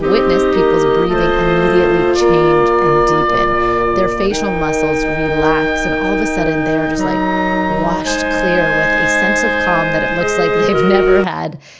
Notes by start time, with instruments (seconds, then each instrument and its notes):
0.00 bassoon C4, viola D#4, clarinet G4, oboe D#5
0.54 bassoon A#3
1.08 bassoon A3, viola F4, clarinet C5
2.14 bassoon A#3, clarinet A#4, oboe D5
3.27 bassoon A#2
4.29 bassoon D#3, viola D#4, oboe G5
6.96 bassoon F#3, oboe A#5
8.04 bassoon G#3, clarinet C5, oboe G#5
10.19 viola G#4, oboe D#5
10.71 viola F#4, clarinet A#4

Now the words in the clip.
witnessed people's breathing immediately change and deepen, their facial muscles relax, and all of a sudden they're just like, washed clear with a sense of calm that it looks like they've never had